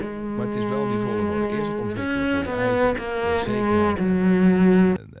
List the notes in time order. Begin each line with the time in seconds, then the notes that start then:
0.00 G#3
1.96 C#4
2.45 B3
2.97 A#3
3.46 G#3
3.98 F#3